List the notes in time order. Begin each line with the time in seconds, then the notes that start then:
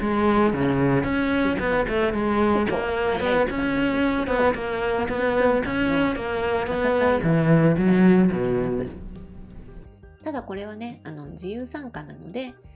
0.00 G#3
0.53 C#3
1.03 C#4
1.59 B3
1.88 A3
2.13 G#3
2.69 A#3
3.20 B3
3.49 C#4
4.27 B3
4.54 A#3
5.08 B3
5.65 C#4
6.15 A#3
6.66 B3
7.22 E3
7.77 F#3
8.32 B2